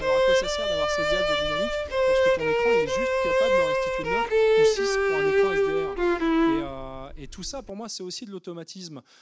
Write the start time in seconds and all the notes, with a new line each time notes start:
0.00 C5
0.43 D5
1.90 C5
2.38 A#4
2.86 C5
4.03 A#4
4.30 A4
4.76 G4
5.96 F4
6.19 E4